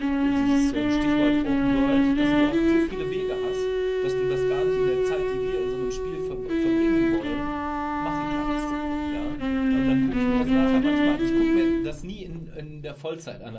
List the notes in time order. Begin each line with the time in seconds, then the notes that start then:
0.00 C#4
0.74 D4
1.45 C#4
2.16 D4
2.51 E4
2.91 F#4
6.49 E4
7.23 D4
9.39 C4
10.12 B3
10.47 C4
10.83 D4
11.18 E4